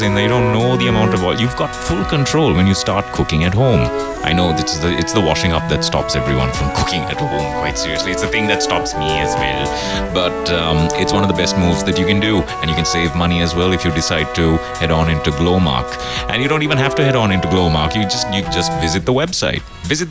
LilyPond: <<
  \new Staff \with { instrumentName = "flute" } { \time 4/4 \tempo 4 = 101 b'4 cis''4 dis''2~ | dis''2 e''4 fis''4 | gis''2 e''4 fis''4 | g''8 fis''8 e''4 fis''4 g''4 |
fis''8 e''4. fis''4 e''4~ | e''4 fis''4 dis''2~ | dis''1 | e''4 fis''2 g''4 | }
  \new Staff \with { instrumentName = "viola" } { \time 4/4 fis'4 ais'4 b'2~ | b'2 gis'4 b'4~ | b'2 cis''2 | b'4. a'4. g'8 a'16 b'16~ |
b'4 a'2 b'4 | a'8 b'8 cis''4 b'2~ | b'2.~ b'8 a'8 | g'4 c''4 b'2 | }
  \new Staff \with { instrumentName = "trombone" } { \time 4/4 dis'4 fis'2.~ | fis'2 e'4 fis'4 | e'2. cis'4 | d'4 e'4 d'8 cis'8 d'4~ |
d'4 cis'4 d'2 | cis'4 fis'2.~ | fis'1 | e'2~ e'8 dis'8 e'4 | }
  \new Staff \with { instrumentName = "cello" } { \time 4/4 b4 fis4 b2~ | b2 cis'4 dis'4 | e'4 e4 a4 ais4 | b4 cis'4 d'4 b4 |
a8 g8 a4 d4 g4 | a4 ais4 b2~ | b1 | c'8 b8 a4 b4 e4 | }
>>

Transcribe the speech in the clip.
in there. You don't know the amount of oil. You've got full control when you start cooking at home. I know it's the it's the washing up that stops everyone from cooking at home. Quite seriously, it's the thing that stops me as well. But um, it's one of the best moves that you can do, and you can save money as well if you decide to head on into Glowmark. And you don't even have to head on into Glowmark. You just you just visit the website. Visit